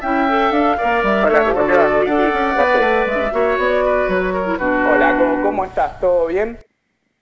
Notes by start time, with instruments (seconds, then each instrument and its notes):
0.00 bassoon C#4, clarinet E4, oboe E5, flute G5
0.28 clarinet A4
0.50 bassoon D4, flute F5
0.77 bassoon A#3, clarinet A#4, oboe D5
1.03 bassoon G3, flute E5
1.26 bassoon A3, clarinet A4, oboe C#5
1.44 clarinet G4
1.53 bassoon D3, clarinet F#4, oboe A4, flute D5
2.05 bassoon D4, clarinet A4, oboe D5, flute F#5
2.32 bassoon C#4
2.55 bassoon B3, clarinet B4
2.80 bassoon A3
3.05 bassoon G#3, flute E5
3.31 bassoon A#3, clarinet F#4, oboe C#5
3.57 bassoon B3, flute D5
3.84 oboe B4
4.08 bassoon F#3, flute C#5
4.33 oboe A#4
4.45 clarinet E4
4.57 bassoon B2, clarinet D4, oboe F#4, flute B4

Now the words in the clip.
Hola, ¿cómo te va? Sí, sí, acá estoy. Hola, ¿cómo estás? ¿Todo bien?